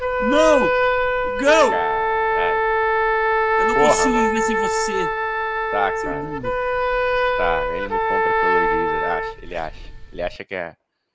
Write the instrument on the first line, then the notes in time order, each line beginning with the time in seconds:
oboe
0.00 B4
1.46 A4
6.43 B4
7.90 A4